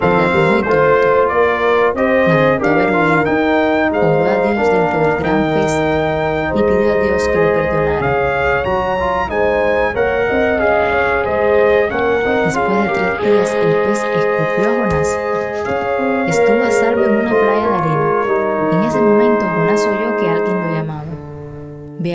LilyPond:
<<
  \new Staff \with { instrumentName = "trumpet" } { \time 4/4 \tempo 4 = 92 f''4 c''4 d''4 dis''4 | f''4 g''4 f''2 | g''2 dis''2~ | dis''16 f''4 ais''4 gis''4 fis''8.~ |
fis''16 f''4 dis''4 fis''4 f''8.~ | f''16 dis''2.~ dis''8. | f''2 dis''4 cis''4~ | cis''4 c''2. | }
  \new Staff \with { instrumentName = "horn" } { \time 4/4 a'8 ais'8 c''4 ais'4 c''4 | ais'2 c''4 ais'4~ | ais'2 c''2~ | c''16 cis''2 c''4 cis''8 dis''16~ |
dis''8. cis''8 c''4 ais'4 gis'8 ais'16~ | ais'16 c''2.~ c''8. | cis''2~ cis''8 c''8 ais'4~ | ais'4 gis'2. | }
  \new Staff \with { instrumentName = "trombone" } { \time 4/4 c'4 f'2 g'8 gis'8 | g'8 f'8 dis'2 d'4 | dis'2.~ dis'16 gis'8.~ | gis'4~ gis'16 fis'8 f'8 dis'4 ais'8.~ |
ais'16 gis'2 cis'8 dis'8 f'8 g'16~ | g'16 gis'2.~ gis'8.~ | gis'4 ais'4. f'4. | dis'1 | }
  \new Staff \with { instrumentName = "tuba" } { \time 4/4 f8 g8 a4 ais4 c'4 | d'4 dis'4 gis4 ais4 | dis2 gis2~ | gis16 cis4 fis4 gis4 ais8 c'16~ |
c'16 cis'4 gis4 ais8 c'8 cis'8.~ | cis'16 gis2.~ gis8. | cis'8 c'8 ais8 gis8 g8 a8 ais8 gis8 | g8 dis8 gis2. | }
>>